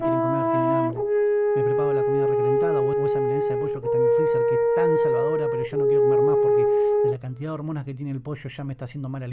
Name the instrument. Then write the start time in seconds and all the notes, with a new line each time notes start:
horn
0.00 E4
0.96 G#4
3.82 A#4
5.71 G#4